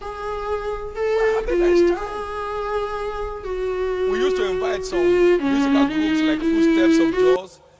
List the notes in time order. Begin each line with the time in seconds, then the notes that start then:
0.01 G#4
0.95 A4
1.49 F4
1.96 G#4
3.43 F#4
4.92 F4
5.39 C#4
5.88 D#4
6.41 E4
7.12 F#4